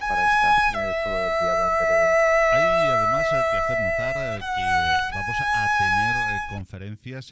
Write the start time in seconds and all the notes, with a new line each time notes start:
0.00 G#5
0.73 E5
4.40 F#5
5.12 G#5